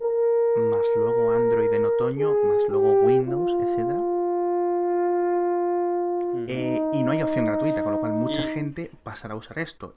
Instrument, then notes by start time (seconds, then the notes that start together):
horn
0.00 A#4
2.16 G#4
2.69 G4
3.26 F4
6.54 D#4